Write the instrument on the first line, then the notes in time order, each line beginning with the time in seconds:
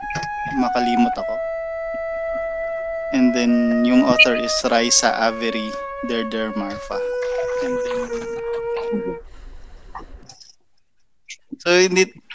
flute
0.00 G#5
0.57 F#5
1.15 E5
3.46 D#5
4.62 C#5
6.90 B4
8.07 A#4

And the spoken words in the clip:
makalimot ako And then yung author is Raisa Avery Derder Marfa. And then So hindi